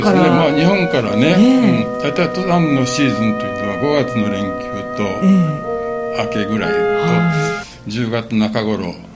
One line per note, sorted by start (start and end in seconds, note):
0.00 1.03 A#3
0.00 6.60 F#4
0.00 1.02 C#5
0.00 1.02 F#5
1.02 5.62 B3
1.02 7.63 B4
1.02 6.61 D#5
5.63 6.63 A#3
6.60 7.63 G#3
6.60 7.62 G#4
6.60 7.62 F5